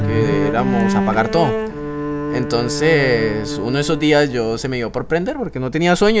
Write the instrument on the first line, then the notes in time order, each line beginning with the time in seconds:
cello
0.00 D3
0.55 G3
1.14 A3
1.69 D3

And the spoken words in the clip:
Que éramos apagar todo. Entonces, uno de esos días yo se me dio por prender porque no tenía sueño